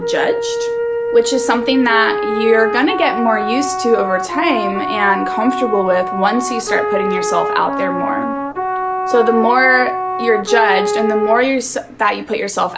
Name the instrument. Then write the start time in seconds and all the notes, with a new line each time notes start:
trombone
0.00 A#4
1.88 G#4
2.86 F#4
4.28 F4
4.74 F#4
6.66 G#4
7.61 C#4
8.55 F#4
10.47 G#4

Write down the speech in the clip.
judged, which is something that you're going to get more used to over time and comfortable with once you start putting yourself out there more. So, the more you're judged and the more that you put yourself